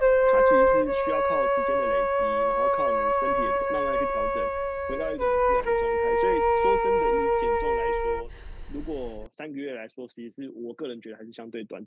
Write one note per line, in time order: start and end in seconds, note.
0.00 0.85 C5
0.85 5.19 C#5
5.19 5.62 B4
5.65 8.26 A#4